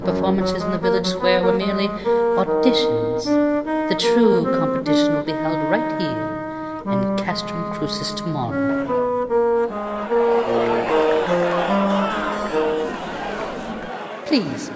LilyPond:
\new Staff \with { instrumentName = "bassoon" } { \time 4/4 \tempo 4 = 149 fis,4 fis8 gis8 ais8 fis8 b8 ais8 | gis4 ais4 dis2 | d'4 dis'4 ais4 c'4 | d'4 dis'2.~ |
dis'4 g4 gis2~ | gis4 cis'4 b4 ais4 | gis4 ais4 ais,4 dis4 | f4 g4 gis4 dis4 | }